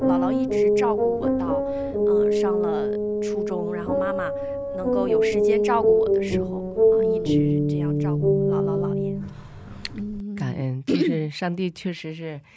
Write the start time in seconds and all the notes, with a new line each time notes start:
0.00 C4
0.48 G#3
0.97 A#3
1.22 C4
1.47 C#4
1.92 G#3
3.87 C#4
4.83 B3
5.07 A3
5.32 G#3
5.82 A3
6.06 G3
6.31 F#3
6.76 A3
7.25 D3
8.21 G3